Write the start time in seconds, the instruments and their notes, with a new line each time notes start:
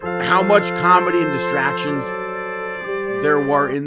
0.00 tuba F3, trombone A4, horn C5, trumpet F5
0.96 trumpet C5
1.87 tuba F#3, trumpet D5
2.80 tuba G3, trombone G4